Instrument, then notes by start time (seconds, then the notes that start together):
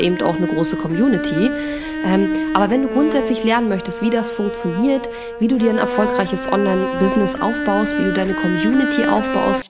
cello
0.00 D#4
0.91 D4
1.81 D#4
2.67 A3
3.57 A#3
5.58 B3
6.24 C4
7.36 D4
8.28 D#4
8.73 D4
9.17 C4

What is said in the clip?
eben auch eine große Community. Ähm, aber wenn du grundsätzlich lernen möchtest, wie das funktioniert, wie du dir ein erfolgreiches Online-Business aufbaust, wie du deine Community aufbaust,